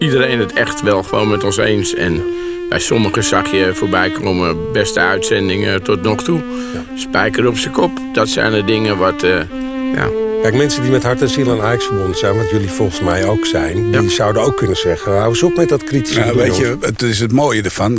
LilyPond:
\new Staff \with { instrumentName = "viola" } { \time 4/4 \tempo 4 = 114 ais4 d'4 g'4 f'4~ | f'4. dis'8 d'4 dis'4 | a2. b4~ | b4 c'2. |
d'2 c'4 a4 | d'4 c'4 g'4 a'4 | c'8 d'8 e'4 f'4 g'4 | a'8 g'8 f'4 dis'4 d'4 | }